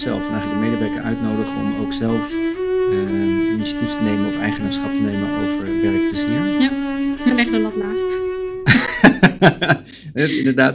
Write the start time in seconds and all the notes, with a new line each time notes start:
0.00 D4
1.01 C#4
2.09 D4
2.30 E4
2.54 F#4
3.08 E4
3.59 D4
4.59 C#4
5.11 D4
5.66 E4
6.14 D4
6.65 C#4
7.17 D4
7.45 E4
7.70 F#4